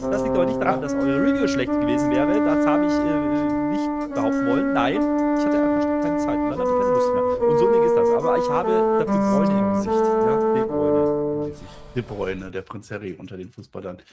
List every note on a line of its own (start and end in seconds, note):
0.00 0.82 C3
0.82 1.64 C#4
1.66 4.08 D4
4.08 4.91 C#4
4.93 6.54 D4
6.54 7.36 B3
7.39 8.19 A#3
8.19 8.60 B3
8.62 9.03 A3
9.06 9.84 G3
9.84 10.66 A3
10.67 11.49 D3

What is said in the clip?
Das liegt aber nicht daran, Ach. dass eure Review schlecht gewesen wäre. Das habe ich äh, nicht behaupten wollen. Nein, ich hatte einfach keine Zeit und dann hatte ich keine Lust mehr. Und so ein Ding ist das. Aber ich habe dafür Bräune im Gesicht. Ja, De Bräune im Gesicht. De Bräune, der Prinz Harry unter den Fußballern.